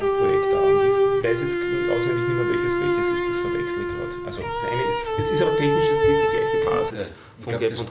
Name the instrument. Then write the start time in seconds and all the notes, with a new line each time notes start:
violin
0.00 G4
1.23 F4
4.41 A#4
5.04 A4